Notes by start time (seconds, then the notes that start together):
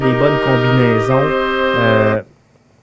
0.00 D#4 G4 A#4 D#5
1.09 C4 C5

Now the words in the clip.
des bonnes combinaisons.